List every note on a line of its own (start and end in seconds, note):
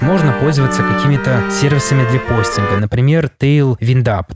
0.00 0.56 G3
0.00 0.56 A#3
0.00 0.56 D4
0.00 0.55 G4
0.55 1.12 F#3
0.55 1.12 D4
0.55 1.14 A4
0.55 1.10 D5
1.10 1.68 G3
1.10 1.67 G4
1.10 1.69 A#4
1.10 2.22 D#5
1.67 2.23 A3
1.67 2.79 F4
1.67 2.25 C5
2.23 2.52 A#3
2.23 2.52 A#4
2.23 2.79 D5
2.52 2.79 B3
2.52 2.79 G#4